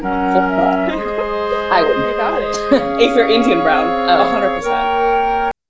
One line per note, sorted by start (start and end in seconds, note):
0.00 0.93 F#3
0.00 0.93 C#4
0.00 0.89 A#4
0.00 0.48 F#5
0.49 0.90 E5
0.89 2.76 G#3
0.89 2.74 C5
0.89 2.75 D#5
0.97 4.61 G#4
2.76 3.67 C#4
2.76 5.51 C#5
2.76 4.62 F5
3.67 4.59 C4
4.61 5.51 A#3
4.61 5.51 A#4
4.61 5.51 G5